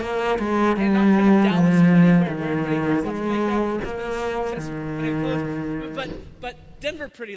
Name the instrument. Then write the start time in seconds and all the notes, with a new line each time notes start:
cello
0.00 A#3
0.38 G#3
0.76 G3
1.49 F3
2.28 D#3
3.03 G#3
3.84 A#3
4.56 D#3